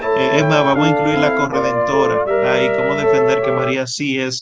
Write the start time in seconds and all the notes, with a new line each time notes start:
0.00 A3 E4 C#5 A5
0.40 G5
0.73 D4 A4 F5
1.14 C4 E4
1.50 A#3 F4 D5
1.90 A3
2.25 G3 A#4 E5
3.01 A3 A4 C#5
3.42 G4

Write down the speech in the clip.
Eh, es más, vamos a incluir la corredentora ahí, cómo defender que María sí es